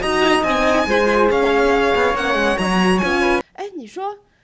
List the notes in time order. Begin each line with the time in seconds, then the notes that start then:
0.00 D#4 F#4 D#5 A#5
0.43 C4 D#4 G#5
0.86 G#3 G#4 C5
1.30 C#4 C#5 F5
1.95 B3
2.14 A#3 C#4 F#5
2.34 G#3
2.56 F#3 F#4 A#5
2.98 C#4 F4 G#5
3.21 B4